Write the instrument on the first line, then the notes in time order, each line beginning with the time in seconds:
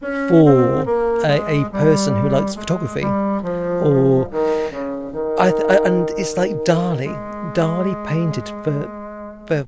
bassoon
0.01 C#4
0.45 C4
0.85 A#3
1.27 G#3
1.72 G3
2.55 G#3
3.00 G3
3.42 F3
4.31 D#3
4.70 C#3
5.12 D#3
7.04 G#3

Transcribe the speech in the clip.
for a, a person who likes photography, or I, th- I and it's like Dali. Dali painted for for,